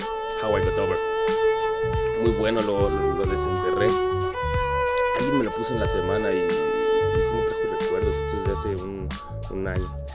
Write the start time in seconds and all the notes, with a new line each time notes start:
0.00 A4
2.72 G4
3.26 F#4
4.33 B4
5.45 A4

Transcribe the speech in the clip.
How I Got Over. Muy bueno, lo, lo desenterré alguien me lo puso en la semana y, y sí me trajo recuerdos. Esto es de hace un, año.